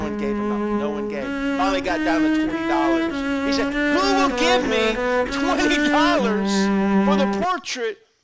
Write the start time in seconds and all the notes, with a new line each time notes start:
0.00 G#3
1.21 C#4
1.87 D#4
2.50 E4
3.10 C#4
3.72 D4
4.00 C#4
4.30 B3
4.66 A3
4.95 B3
5.28 C#4
5.58 D4
6.18 G3